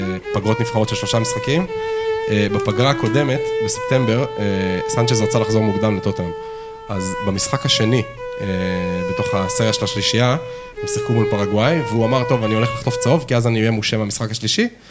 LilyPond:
\new Staff \with { instrumentName = "violin" } { \time 4/4 \tempo 4 = 145 fis'8 gis'8 ais'4 b'2 | a'2 g'8 fis'8 e'4 | a'4 b'4 a'2~ | a'1~ |
a'8. b'4 cis''2 b'16~ | b'1~ | b'2 gis'2 | ais'4 b'4 cis''4 b'4 | }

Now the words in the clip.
פגרות נבחרות של שלושה משחקים, בפגרה הקודמת, בספטמבר, אה, סנצ'ז רצה לחזור מוקדם לטוטנאם. אז במשחק השני, אה, בתוך הסריה של השלישייה, הם שיחקו מול פרגוואי, והוא אמר, טוב, אני הולך לחטוף צהוב, כי אז אני אהיה מושה במשחק השלישי,